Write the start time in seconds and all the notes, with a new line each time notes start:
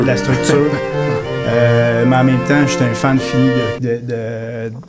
0.00 G3 D4 A#4
0.30 F3
0.61 D#3 G4 C5
0.91 D3 F4 A4
1.22 C3 A#4 D5
1.50 A#2
1.79 F3
1.94 A4 C5
3.16 A#3 A#4 D5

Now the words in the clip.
de la structure. Euh, mais en même temps, j'étais un fan fini de, de, de,